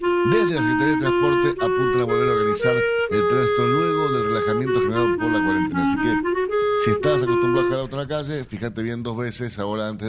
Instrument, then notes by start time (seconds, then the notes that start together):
clarinet
0.00 F4
0.53 D#4
1.02 F4
1.56 F#4
2.05 G#4
2.59 A#4
3.09 G#4
4.64 F#4
4.92 F4
5.17 D#4
5.70 C#4
5.95 D#4
6.22 F4
6.33 F#4
6.48 G#4
7.00 F#4
7.24 F4